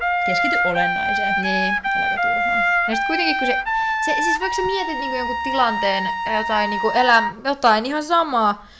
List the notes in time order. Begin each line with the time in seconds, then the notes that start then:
0.00 F5
0.74 G5
1.43 G#5
1.83 G5
2.17 F5
2.91 G5
3.65 A5
4.40 A#5